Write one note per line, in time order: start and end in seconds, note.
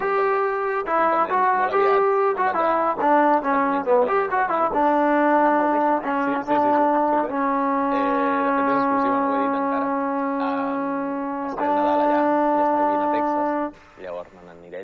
0.00 0.85 G4
0.86 1.29 E4
1.29 1.71 F#4
1.71 2.36 G4
2.37 2.54 F#4
2.54 2.96 E4
3.00 3.42 D4
3.42 3.85 C#4
3.85 4.06 B3
4.07 4.29 G4
4.31 4.49 F#4
4.49 4.70 E4
4.73 6.02 D4
6.03 6.45 C#4
6.45 7.28 D4
7.28 11.57 C#4
11.59 13.73 D4